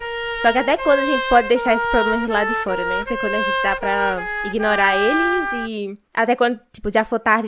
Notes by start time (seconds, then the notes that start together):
0.00 A#4
0.77 C5
1.54 A#4
2.28 A4
2.67 A#4
3.06 C5
3.80 A#4
4.16 G#4
4.58 G4